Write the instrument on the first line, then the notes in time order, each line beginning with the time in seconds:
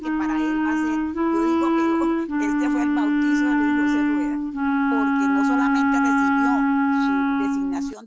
clarinet
0.00 D#4
1.13 E4
2.27 D4
4.52 C#4